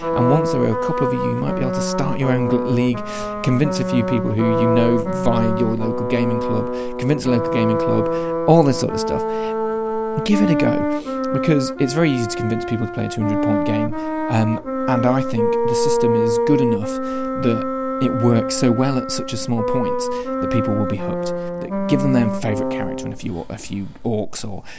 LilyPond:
\new Staff \with { instrumentName = "bassoon" } { \time 4/4 \tempo 4 = 83 e4 b4 fis4 b,4 | gis4 fis4 e4 fis4 | b,2 e2~ | e16 a2 d'4 c'8.~ |
c'16 f'2 d'4 dis'8.~ | dis'16 c'4 ais2 c'8.~ | c'2. b4 | c'4 f4 g4 c4 | }